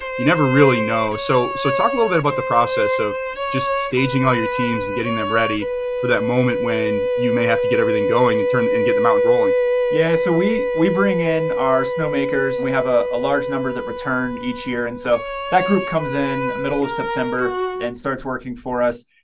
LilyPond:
\new Staff \with { instrumentName = "violin" } { \time 4/4 \tempo 4 = 107 c''2 cis''2 | c''2 cis''4 b'4~ | b'4 cis''4 b'2~ | b'1~ |
b'1~ | b'1~ | b'2. cis''4~ | cis''8 b'4. ais'4 fis'4 | }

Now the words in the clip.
you never really know. So, so talk a little bit about the process of just staging all your teams and getting them ready for that moment when you may have to get everything going and turn and get the mountain rolling. Yeah, so we we bring in our snowmakers. We have a, a large number that return each year, and so that group comes in middle of September and starts working for us,